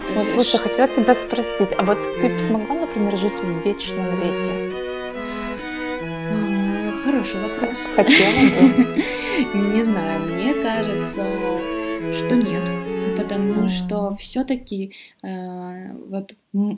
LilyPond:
<<
  \new Staff \with { instrumentName = "violin" } { \time 4/4 \tempo 4 = 140 c''4 d''4 dis''4 d''4 | c''2 ais'2~ | ais'4 cis''2 dis''4 | e''4 fis''4 gis''2~ |
gis''4 fis''2 e''4~ | e''4 fis''2 e''4~ | e''2 b'4 cis''4 | b'4 cis''4 a'4 gis'4 | }
  \new Staff \with { instrumentName = "violin" } { \time 4/4 g'8 a'8 ais'4 c''4 ais'4~ | ais'4 a'4 f'2~ | f'4 ais'2 b'4~ | b'1 |
cis''2 b'8 a'8 gis'4~ | gis'4 b'4 fis'4 b'4 | a'4 gis'4 b'4. a'8 | gis'2~ gis'8 fis'4 f'8 | }
  \new Staff \with { instrumentName = "viola" } { \time 4/4 dis'4 f'2. | g'4 f'8 dis'8 cis'2~ | cis'4 fis'2. | b4 dis'4 e'2~ |
e'2 dis'4 b4~ | b4 d'2. | cis'4 b4 e'2~ | e'4 cis'2. | }
  \new Staff \with { instrumentName = "cello" } { \time 4/4 c'4 ais4 a4 ais4 | dis4 f4 ais2~ | ais4 fis2 b4 | gis4 b4 e4 e'8 dis'8 |
cis'8 b8 a4 b4 e4~ | e4 b4 a4 g4 | a4 e4 gis4 a4 | e4 f4 fis4 cis4 | }
>>